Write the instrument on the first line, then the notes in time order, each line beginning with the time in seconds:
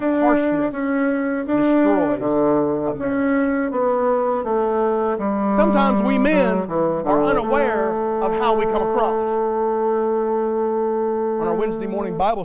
bassoon
0.00 D4
0.71 C#4
1.46 D4
2.19 D3
2.98 C#4
3.71 B3
4.44 A3
5.18 G3
6.30 F#3
6.67 E3
7.03 D3
7.41 A3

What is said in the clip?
harshness destroys a marriage. Sometimes we men are unaware of how we come across. On our Wednesday morning Bible